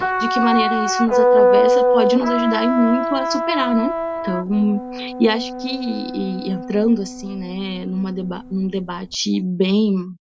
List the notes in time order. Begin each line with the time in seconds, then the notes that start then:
0.00 F#4
1.08 B3
2.22 E4
4.44 B3